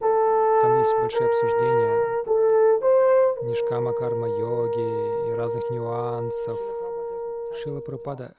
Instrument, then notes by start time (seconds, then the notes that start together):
horn
0.01 A4
1.12 A#4
2.26 A4
2.81 C5
3.36 A#4